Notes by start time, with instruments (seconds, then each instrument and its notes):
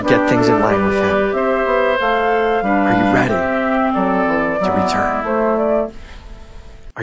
0.00 bassoon B3, clarinet D4, oboe G4, flute D5
0.34 bassoon A3, oboe A4
0.65 bassoon G3, clarinet G4, oboe B4
1.32 bassoon C4, oboe C5, flute E5
1.65 bassoon B3
1.98 bassoon A3, clarinet A4, flute F5
2.61 bassoon G3, clarinet D4, oboe B4
3.26 bassoon C4, clarinet C4, oboe G4, flute E5
3.93 bassoon F#3, oboe A4, flute D5
4.26 bassoon E3
4.59 bassoon F#3, clarinet B3, oboe E4
4.92 bassoon G#3
5.22 bassoon A3, clarinet A3, flute C5
5.57 flute D5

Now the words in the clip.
get things in line with Him. Are you ready to return? Are